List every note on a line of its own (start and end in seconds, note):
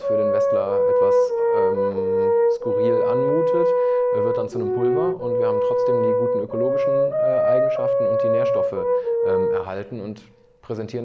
0.00 0.65 C#5
0.66 1.29 B4
1.29 1.75 A#4
1.75 1.91 B4
1.94 2.58 A#4
2.61 4.52 B4
4.52 5.16 F#4
5.19 6.48 B4
6.49 7.11 C#5
7.11 7.75 D#5
7.75 8.72 C#5
8.72 9.03 B4
9.03 9.67 A#4